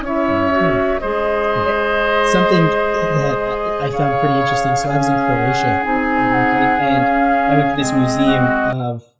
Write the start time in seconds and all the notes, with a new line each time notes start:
0.00 C#4 E4 C#5 E5
0.50 F#4
0.99 G#3 G#4 C5 D#5
3.91 C#3 C#5 F5
4.87 C#4 G#4
5.34 F#5
5.82 C4 D#4 G#5
6.32 F#5
6.79 C#4 F5
7.75 G#3 C4 D#5
8.25 F#4